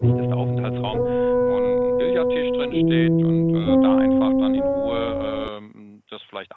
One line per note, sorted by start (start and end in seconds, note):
0.01 0.92 B2
0.93 2.72 B3
2.72 3.63 E3
3.65 4.55 C4
4.55 5.46 C#4